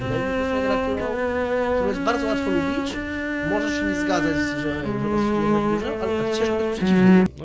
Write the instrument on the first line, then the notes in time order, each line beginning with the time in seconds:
cello
0.00 C4
1.00 B3
1.93 C#4
2.93 D4
4.84 G#3
5.80 A3
6.80 F#3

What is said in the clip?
Wydaje mi się, że to jest taka gra, którą, którą jest bardzo łatwo lubić. Możesz się nie zgadzać, że, że ona zasługuje na tak dużo, ale, ale ciężko być przeciwny jej.